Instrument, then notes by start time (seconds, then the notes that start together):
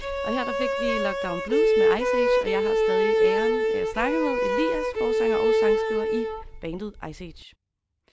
violin
0.00 C#5
1.49 A4
1.99 B4
2.44 A4
3.94 B4
4.94 A4